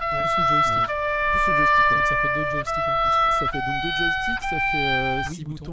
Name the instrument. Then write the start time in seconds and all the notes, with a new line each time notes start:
oboe
0.00 E5
0.87 D5
2.65 E5
3.52 F#5
4.41 G5